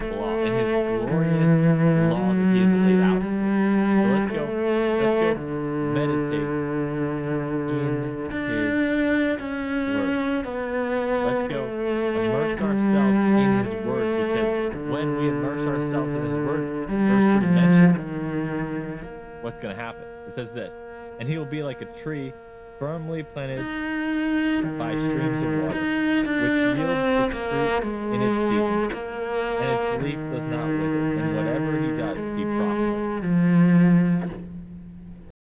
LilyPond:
\new Staff \with { instrumentName = "cello" } { \time 4/4 \tempo 4 = 56 a4 e4 fis4 g4 | a4 d2~ d8. d'16~ | d'8. cis'4 b4 a4 g16~ | g8. a4 d2 g16~ |
g16 f8 dis4 ais2~ ais16~ | ais2 dis'4 dis4 | dis'8 d'8 c'8 ais8 gis4 ais4 | dis2 gis4 f4 | }